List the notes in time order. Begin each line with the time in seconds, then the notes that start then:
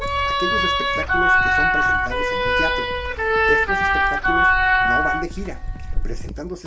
0.00 C#5
1.08 F#4
2.09 B4
3.17 A4
3.67 G4
4.22 F#4